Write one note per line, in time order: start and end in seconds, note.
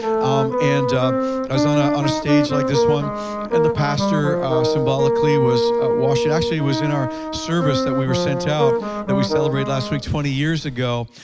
0.00 0.48 A3
0.48 0.98 B3
0.98 1.48 C4
1.53 1.99 D4
1.99 2.24 D#4
2.25 2.48 D4
2.48 2.72 C4
2.72 2.97 A#3
3.00 3.49 G#3
3.49 3.73 A#3
3.73 3.97 G#3
3.97 4.22 G3
4.22 4.47 F3
4.47 4.96 D#3
4.96 6.56 A#3
6.56 7.55 D#4
7.59 8.06 C4
8.06 8.55 F3
8.57 8.79 A#3
8.79 9.04 G#3
9.06 9.28 G3
9.28 9.52 D#3
9.52 10.02 G#3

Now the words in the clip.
um, and uh, I was on a, on a stage like this one, and the pastor uh, symbolically was uh, washing. Actually, was in our service that we were sent out that we celebrated last week, 20 years ago,